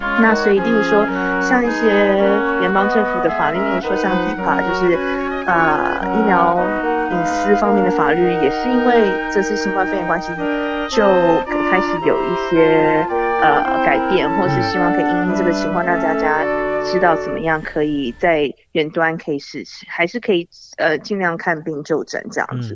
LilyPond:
<<
  \new Staff \with { instrumentName = "flute" } { \time 4/4 \tempo 4 = 110 cis''4 gis'4 ais'4 b'4 | cis''4 dis''4 e''4 fis''4~ | fis''4 gis''2 fis''4 | dis''8 fis''8 f''4. fis''4. |
g''1 | a''4 ais''2 a''4 | g''2 a''8 g''8 fis''4 | e''2 d''2 | }
  \new Staff \with { instrumentName = "oboe" } { \time 4/4 f'8 fis'8 gis'4 fis'4 gis'4 | fis'2 gis'8 ais'8 b'4 | ais'4 b'8 cis''16 dis''16 cis''8 b'8 ais'4 | fis'4 b'4 ais'2~ |
ais'2. dis''4~ | dis''4 d''4 c''2 | d''4 c''8 ais'8 a'2 | b'4 a'2. | }
  \new Staff \with { instrumentName = "clarinet" } { \time 4/4 gis4 cis'2 dis'4 | cis'4 b4. cis'8 dis'4 | cis'8 fis'4. f'4 cis'4 | dis'2 d'4 dis'4~ |
dis'2. ais'4 | c''4 f'4 g'4 f'4~ | f'8 e'16 d'16 e'2 d'4~ | d'4 cis'4 fis'2 | }
  \new Staff \with { instrumentName = "bassoon" } { \time 4/4 cis8 dis8 f4 fis4 gis4 | ais4 b4 gis4 dis8 f8 | fis4 cis'4 cis4 fis4 | b8 ais8 gis4 ais4 dis4~ |
dis2 dis'4 d'4 | c'4 d'4 e'4 f'4 | ais4 c'4 cis'4 d'4 | g4 a4 d2 | }
>>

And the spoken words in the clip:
那所以，例如说 像一些联邦政府的法令，例如说像 HIPAA，就是 呃医疗隐私方面的法律，也是因为这次新冠肺炎关系，就开始有一些。呃，改变，或是希望可以因应这个情况，让大家知道怎么样可以在远端可以试试，还是可以呃尽量看病就诊这样子。